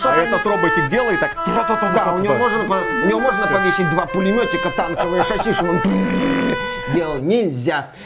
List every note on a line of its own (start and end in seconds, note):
0.01 0.23 E4
0.23 0.45 G#4
0.46 0.90 A4
0.90 1.35 G#4
1.35 2.25 E4
2.25 2.70 G#4
2.70 3.15 A4
3.17 4.07 G4
4.07 4.97 C5
4.97 5.42 B4
5.43 5.63 G4
5.63 5.85 A4
5.88 7.21 B4